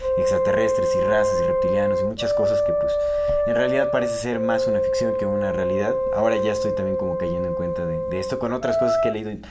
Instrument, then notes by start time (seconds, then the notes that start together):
horn
0.00 C5
2.17 D5
4.31 C5
8.61 E5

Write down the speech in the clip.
extraterrestres y razas y reptilianos y muchas cosas que pues en realidad parece ser más una ficción que una realidad. Ahora ya estoy también como cayendo en cuenta de, de esto con otras cosas que he leído,